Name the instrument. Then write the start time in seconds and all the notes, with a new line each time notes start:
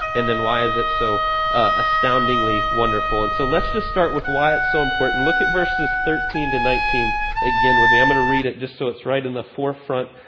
oboe
0.00 D#5
4.23 F#5
6.33 G#5
7.35 A5